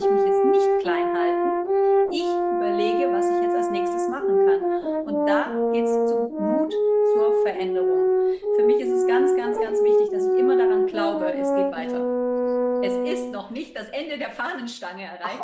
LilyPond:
\new Staff \with { instrumentName = "horn" } { \time 4/4 \tempo 4 = 143 g'2 f'2 | g'4 f'2.~ | f'2 g'4 f'8 dis'8 | d'4 ais2 dis'4 |
gis'2 fis'2 | gis'4 fis'4. gis'16 a'16 gis'4 | fis'2 e'8 dis'8 cis'4 | b1 | }